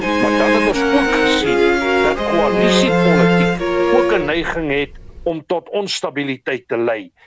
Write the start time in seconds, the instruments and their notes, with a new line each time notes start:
0.00 cello G#3, viola D#4, violin C5 G#5
0.70 cello A#3, viola C#4, violin A#4 F#5
1.05 cello C4, viola D#4
1.40 cello C#4, viola F4, violin G#4 F5
1.80 viola F#4, violin A#4
2.15 cello G#3, viola G#4, violin C5 D#5
2.50 cello F#3
2.84 cello F3, viola A4, violin F5
3.57 cello A#3, viola F4, violin A#4 C#5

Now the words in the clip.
maar dan het ons ook gesien dat koalisiepolitiek ook 'n neiging het om tot onstabiliteit te lei.